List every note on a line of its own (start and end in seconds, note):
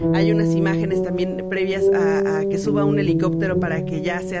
0.00 0.88 E3
0.90 1.78 F#3
1.78 2.64 G3
2.64 3.05 D3
3.05 3.49 E3
3.52 4.39 F#3